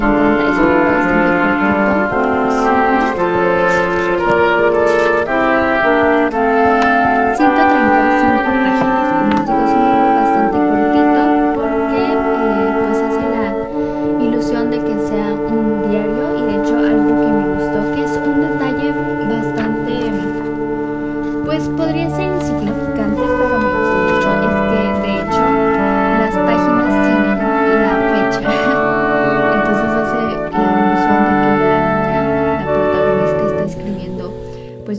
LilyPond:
<<
  \new Staff \with { instrumentName = "flute" } { \time 4/4 \tempo 4 = 57 a'2 c''2 | d''4 e''4 f''4 g''4 | a''4 g''4 fis''4 e''4~ | e''4 fis''2.~ |
fis''1~ | fis''2. e''4~ | e''4 d''8 e''4. d''4~ | d''4 fis''4 e''4 d''4 | }
  \new Staff \with { instrumentName = "oboe" } { \time 4/4 f'2~ f'8 g'8 a'4 | ais'8 a'8 g'4 a'4 g'4~ | g'4 a'2.~ | a'1~ |
a'1~ | a'2 b'2 | a'4. b'8 a'8 g'8 fis'4~ | fis'4 a'2. | }
  \new Staff \with { instrumentName = "clarinet" } { \time 4/4 d'2 c'4 f'4~ | f'4 e'8 d'8 c'4 d'4 | c'8 d'8 e'4 d'4 cis'4~ | cis'4 d'2.~ |
d'1~ | d'1 | cis'4 d'4 cis'4 a4~ | a4 d'4. cis'8 fis'4 | }
  \new Staff \with { instrumentName = "bassoon" } { \time 4/4 d8 e8 f8 g8 a4 f4 | ais4 c'8 ais8 a4 b4 | c'4 cis'4 d'4 a4~ | a4 d2.~ |
d1~ | d4 d'8 cis'8 b8 a8 g4 | a8 g8 fis8 g8 a4 d4~ | d4 fis8 g8 a4 d4 | }
>>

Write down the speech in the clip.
encanta. Es un libro bastante cortito. Son 135 páginas. Como les digo, es un libro bastante cortito eh, pues hace la ilusión de que sea un diario y de hecho algo que me gustó, que es un detalle bastante, pues podría ser insignificante, pero me gustó mucho, es que de hecho las páginas tienen la fecha. Entonces hace la ilusión de que la niña, la protagonista, está escribiendo pues